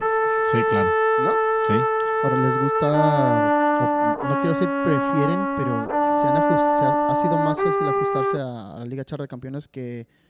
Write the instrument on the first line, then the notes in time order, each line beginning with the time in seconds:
trombone
0.00 A4
2.92 D4
4.21 C#4
5.90 D4
7.57 G4